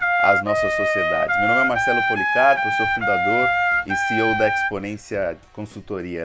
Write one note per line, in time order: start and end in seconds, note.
0.00 0.43 F5
0.46 1.28 D#5
1.28 1.71 F5
1.74 2.15 G5
2.15 2.57 G#5
2.57 3.00 G5
3.00 3.86 F5
3.88 4.75 G5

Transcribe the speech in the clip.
às nossas sociedades. Meu nome é Marcelo Policarpo, eu sou fundador e CEO da Exponência Consultoria.